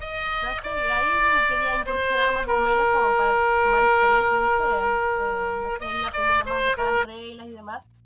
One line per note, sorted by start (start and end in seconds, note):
0.00 0.61 D#5
0.63 1.85 D5
1.85 2.47 C5
2.47 5.80 A#4
5.80 6.11 D#5
6.13 6.43 D5
6.46 6.76 C5
6.77 7.05 A#4